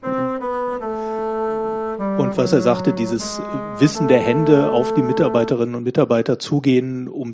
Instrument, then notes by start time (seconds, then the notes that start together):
bassoon
0.02 C4
0.39 B3
0.80 A3
1.98 G3
2.35 F#3
3.19 G#3
3.93 A3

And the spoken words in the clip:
Ne? Und was er sagte, dieses Wissen der Hände auf die Mitarbeiterinnen und Mitarbeiter zugehen, um